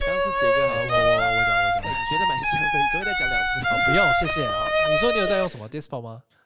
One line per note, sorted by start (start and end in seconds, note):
0.01 0.89 C#5
0.89 1.18 D#5
1.18 1.79 F5
1.82 2.43 A#5
2.43 3.01 G#5
3.01 3.62 F#5
3.63 4.23 F5
4.24 5.45 D#5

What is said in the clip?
刚刚是杰哥还啊，我是？我我讲我讲哎、。你学的蛮像的，你可不可以再讲两次好，不用，谢谢。啊，你说你有在用什么 Dispo 吗